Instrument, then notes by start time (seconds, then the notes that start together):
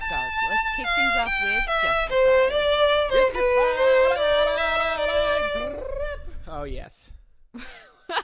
violin
0.00 A5
0.83 F5
1.25 G5
1.67 E5
2.09 C5
2.50 D5
3.09 C5
3.34 B4
3.75 C5
4.15 D5
4.57 E5
4.97 D5